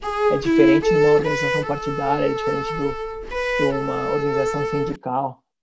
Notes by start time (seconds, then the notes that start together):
0.02 G#4
0.45 E4
0.82 A4
1.24 B4
1.63 A4
3.30 B4
3.71 A4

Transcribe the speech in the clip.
é diferente de uma organização partidária, é diferente do, de uma organização sindical.